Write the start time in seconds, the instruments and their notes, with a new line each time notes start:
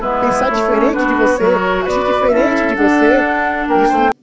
0.00 bassoon G#3, clarinet B3, oboe E4, flute B4
0.47 clarinet A3, bassoon A3, flute C#5
0.70 clarinet C#4
0.90 bassoon B3, clarinet D4, oboe F#4, flute B4
1.36 bassoon F#3, clarinet F#4, oboe A#4, flute C#5
1.84 bassoon B3, oboe B4, flute D5
2.28 bassoon C#4, clarinet E4, oboe A4, flute E5
2.74 clarinet D4, bassoon D4, flute F#5
3.67 bassoon A#3, oboe A#4, flute G5
3.88 bassoon A3, oboe C5